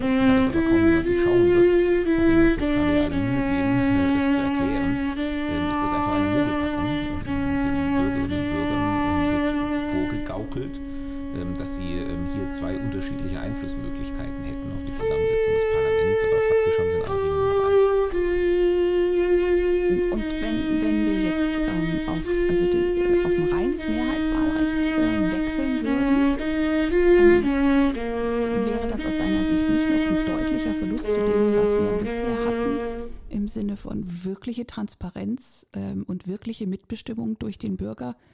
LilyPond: \new Staff \with { instrumentName = "viola" } { \time 4/4 \tempo 4 = 58 c'8 e'8 f'4 e'8 d'8 cis'4~ | cis'4 d'2 cis'4 | d'2 cis'2~ | cis'2~ cis'8 a'4.~ |
a'8 g'4 f'2 dis'8~ | dis'4. f'4. dis'4~ | dis'4 cis'8 dis'8 f'8 cis'8 ais4 | dis'2 gis4 ais4 | }